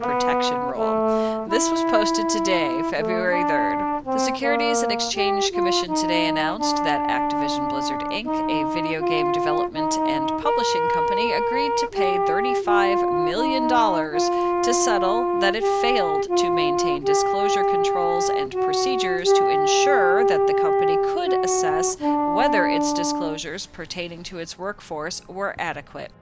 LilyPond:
\new Staff \with { instrumentName = "saxophone" } { \time 4/4 \tempo 4 = 82 b4 a4 e'2 | a8 d'4 c'8 ais4 g'8 f'8 | dis'4 d'2~ d'16 dis'8.~ | dis'16 f'4 dis'4 ais'4.~ ais'16~ |
ais'16 g'4 f'4 dis'4 f'8.~ | f'4~ f'16 g'4 f'4 g'8.~ | g'4~ g'16 fis'4 g'4.~ g'16~ | g'4 fis'4 d'2 | }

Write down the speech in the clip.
protection rule. This was posted today, February 3rd. The Securities and Exchange Commission today announced that Activision Blizzard Inc., a video game development and publishing company, agreed to pay $35 million to settle that it failed to maintain disclosure controls and procedures to ensure that the company could assess whether its disclosures pertaining to its workforce were adequate.